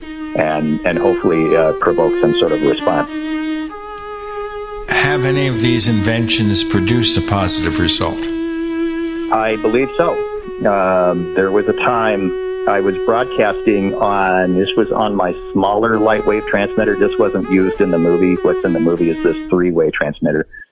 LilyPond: \new Staff \with { instrumentName = "viola" } { \time 4/4 \tempo 4 = 98 dis'4. f'8 g'4 f'4 | dis'8 d'8 dis'4 gis'2 | fis'4 e'8 dis'8 e'2 | dis'4 e'2~ e'8 dis'8 |
gis'4 fis'2.~ | fis'1~ | fis'2 gis'4 fis'4~ | fis'8 gis'16 a'16 gis'4 fis'8 e'8 dis'4 | }